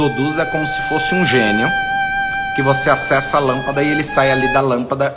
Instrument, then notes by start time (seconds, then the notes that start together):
violin
0.00 G5
3.46 G#5
3.74 G5
4.07 G#5